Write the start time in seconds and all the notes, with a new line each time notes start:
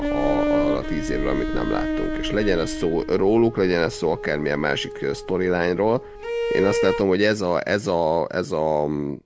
0.00 D4
0.81 D#4
3.12 G#4
6.23 A#4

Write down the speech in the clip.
a, arra a tíz évre, amit nem láttunk. És legyen ez szó róluk, legyen ez szó akármilyen másik storyline-ról. Én azt látom, hogy ez a, ez a, ez a,